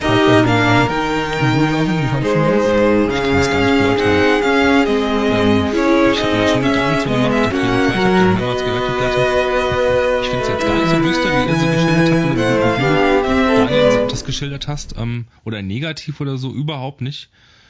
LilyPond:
<<
  \new Staff \with { instrumentName = "violin" } { \time 4/4 \tempo 4 = 136 dis''4 f''4 g''2~ | g''4 c''2 f''4~ | f''4 fis''4 f''4 dis''4~ | dis''4 cis''4 dis''4 e''4 |
dis''8 e''8 fis''2 dis''4~ | dis''1 | e''4 fis''4 gis''2 | fis''8 f''4. e''4 d''4 | }
  \new Staff \with { instrumentName = "violin" } { \time 4/4 ais'1~ | ais'4 gis'2.~ | gis'1~ | gis'1~ |
gis'4 fis'4 ais'4 b'4~ | b'1~ | b'1 | c''4 g'4. a'8 b'4 | }
  \new Staff \with { instrumentName = "viola" } { \time 4/4 g'4 d'4 dis'2~ | dis'2. cis'4~ | cis'4 dis'4 cis'4 c'4~ | c'4 e'4 dis'4 cis'4 |
b4 cis'4 fis'2~ | fis'1 | e'4. dis'8 e'2~ | e'4 d'4 c'4 b4 | }
  \new Staff \with { instrumentName = "cello" } { \time 4/4 dis'4 ais4 dis2~ | dis4 gis4 gis,4 cis4 | cis'4 c'4 cis'4 gis4~ | gis4 cis'4 c'4 cis'4 |
gis4 ais4 fis4 b4~ | b2.~ b8 a8 | gis8 e8 b4 e2 | a4 b4 c'4 gis4 | }
>>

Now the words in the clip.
treibt das irgendwie an. Und du, Jochen, wie fandst du das? Oh, ich kann das gar nicht beurteilen. Ähm, ich habe mir da schon Gedanken zu gemacht, auf jeden Fall. Ich habe die auch mehrmals gehört, die Platte. Ich finde sie jetzt gar nicht so düster, wie ihr sie geschildert habt oder wie du, wie du, Daniel, das geschildert hast. Ähm, oder negativ oder so, überhaupt nicht.